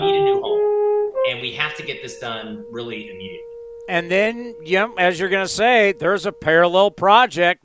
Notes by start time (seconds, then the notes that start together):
0.00 G4
0.45 G#4
1.14 C5
1.33 A#4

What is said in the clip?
we need a new home. And we have to get this done really immediately. And then, yeah, as you're going to say, there's a parallel project.